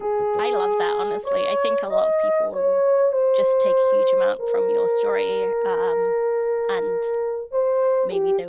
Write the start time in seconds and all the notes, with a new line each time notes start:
0.00 G#4
1.24 C#5
1.89 D#5
2.52 C#5
3.12 C5
4.39 A#4
7.51 C5
8.10 G4